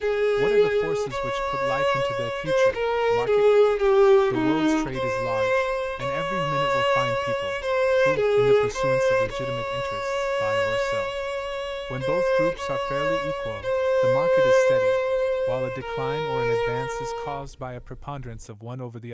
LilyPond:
\new Staff \with { instrumentName = "violin" } { \time 4/4 \tempo 4 = 110 gis'2 cis''2~ | cis''8 c''8 ais'4 gis'4 g'4 | dis'4 c''2 cis''4~ | cis''2 c''4 gis'4 |
c''4 cis''2.~ | cis''2 c''4 cis''4~ | cis''4 c''2.~ | c''4 ais'2. | }